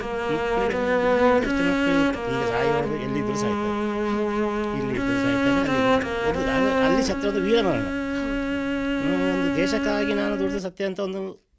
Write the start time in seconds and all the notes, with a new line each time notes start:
0.00 A#3
0.71 B3
1.44 C#4
2.13 A#3
2.83 G#3
4.96 C#4
5.66 C4
6.02 A#3
6.34 C4
7.10 C#4